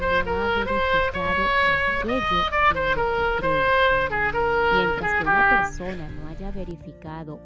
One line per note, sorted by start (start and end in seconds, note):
0.00 0.23 C5
0.25 0.66 A#4
0.66 1.11 C5
1.13 2.04 C#5
2.07 2.51 D#5
2.51 2.74 D5
2.74 2.96 C5
2.96 3.42 A#4
3.42 4.10 C5
4.10 4.32 G#4
4.33 5.01 A#4
5.01 5.24 G#4
5.25 5.70 G4